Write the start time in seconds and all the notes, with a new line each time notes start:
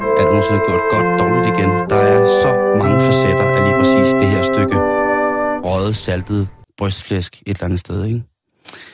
0.00 A3 E4 C5
0.49 A4
0.94 F3 F4
1.86 G3 B3 G4 D5
2.82 C3 C4 E5
3.75 C4
4.69 B3 D4 D5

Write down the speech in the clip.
hvad man nogensinde har gjort godt dårligt igen. Der er så mange facetter af lige præcis det her stykke røget, saltet brystflæsk et eller andet sted, ikke?